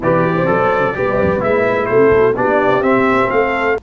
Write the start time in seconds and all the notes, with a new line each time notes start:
0.00 E3 G4 B4 D5
0.35 C5
0.46 F#3 A4
0.94 G3 G4 B4
1.40 G#3 E4 E5
1.86 A3 A4 C5
2.36 B3 D4 G4 D5
2.82 C4 E5
3.30 A3 A4 F5